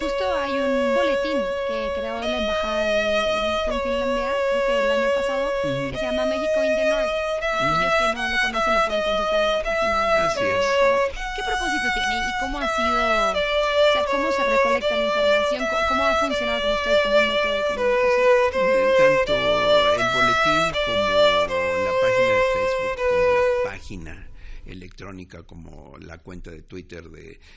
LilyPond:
\new Staff \with { instrumentName = "violin" } { \time 4/4 \tempo 4 = 81 cis''2. dis''4~ | dis''4 cis''2. | dis''2 e''4 fis''8 e''8 | dis''4 e''4 cis''4 fis''4~ |
fis''4 e''4 d''4 cis''4 | d''4 e''4 d''2 | b'4 c''4 d''4 e''4 | d''4 c''2 b'4 | }